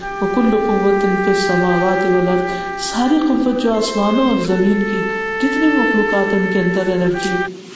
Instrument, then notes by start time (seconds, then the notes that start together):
oboe
0.00 G4
3.73 C5
4.48 A4
7.12 G4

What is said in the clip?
وہ کل قوت ان فل سماوات ولر ساری قوت جو آسمانوں اور زمین کی، جتنی مخلوقات ان کے اندر انرجی